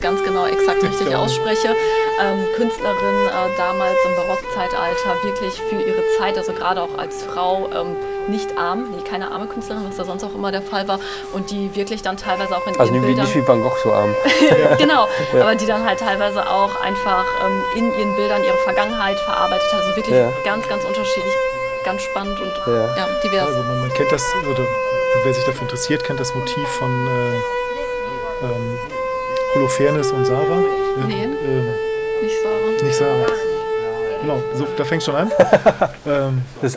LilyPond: \new Staff \with { instrumentName = "violin" } { \time 4/4 \tempo 4 = 54 g'4 a'4. b'8 c''4 | b'4 a'4 g'2~ | g'2. c''4~ | c''2. b'4 |
c''4 d''4 c''2 | d''4. c''16 b'16 c''4 b'4~ | b'2 c''4 g'4 | a'1 | }